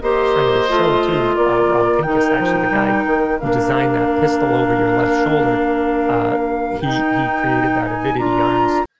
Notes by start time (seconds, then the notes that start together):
0.00 A#3 G4 C5 D#5
0.68 A3 F4
1.34 A#3 A#4 D5
2.02 D#3 D#4 G5
2.38 F3
2.70 G3
3.05 D#3
3.39 A#3 D4 F5
6.80 D#4 G5
7.84 G#5
8.17 D4 F4 A#5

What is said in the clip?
a friend of the show too, uh, Rob Pincus, actually the guy who designed that pistol over your left shoulder. Uh, He he created that Avidity Arms